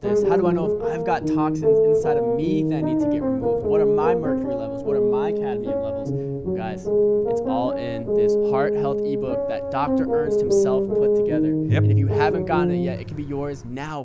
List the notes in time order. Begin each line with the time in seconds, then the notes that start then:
0.03 G#3
0.22 G3
0.41 F3
0.61 G#3
0.80 A#3
1.20 D#3
1.62 A3
2.03 A#3
2.42 D#3
2.81 D#4
3.00 D4
3.20 C4
3.42 A#3
3.63 G#3
4.02 A#3
4.24 C4
4.44 C#4
4.84 G#3
5.65 C#4
6.05 C#3
6.44 F#3
6.85 G#3
7.25 A#3
7.45 C4
7.64 C#4
8.06 G#3
9.28 C#4
9.85 C4
10.08 A#3
10.25 G#3
10.48 G3
10.89 G#3
11.28 D#3
11.68 G#2
12.09 G#3
12.29 F#3
12.51 F3